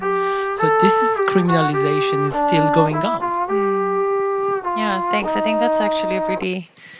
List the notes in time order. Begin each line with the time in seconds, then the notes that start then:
0.01 G4
0.58 A4
1.15 G4
1.47 F#4
1.73 G4
2.32 D4
2.92 E4
3.20 F4
3.48 G4
4.63 F4
5.24 D#4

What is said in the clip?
Mm. So this is criminalization is still going on. Mm. Yeah, thanks. I think that's actually a really